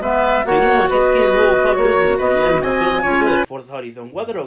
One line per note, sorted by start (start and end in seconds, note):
0.00 0.43 G#3
0.00 0.44 B3
0.00 0.44 B4
0.00 0.45 E5
0.44 0.88 A#3
0.44 3.03 F#4
0.44 0.89 C#5
0.44 0.88 F#5
0.88 1.75 B3
0.88 1.75 B4
0.88 1.73 D#5
1.73 2.19 A#3
1.73 2.16 C#5
1.73 2.17 C#5
2.17 2.62 B3
2.17 2.60 B4
2.17 2.61 D#5
2.61 3.03 C4
2.61 3.02 D#5
2.61 3.45 G#5
3.02 3.45 C#4
3.02 3.45 F4
3.02 3.23 C#5
3.25 3.45 B4